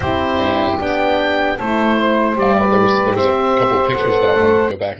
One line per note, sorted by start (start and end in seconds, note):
0.00 0.79 C4
0.00 0.79 E4
0.00 1.56 G4
0.00 0.78 C5
0.79 1.59 B3
0.79 1.58 D4
0.79 1.58 G5
1.56 2.35 A3
1.56 2.35 E4
1.56 1.95 A4
1.56 2.37 C5
1.97 2.56 C5
2.35 3.14 G3
2.35 3.93 G4
2.35 3.15 D5
2.58 3.15 B4
3.14 3.93 C4
3.14 4.71 C5
3.14 3.90 E5
3.90 4.34 B3
3.90 4.71 A4
3.90 4.69 F#5
4.34 4.71 A3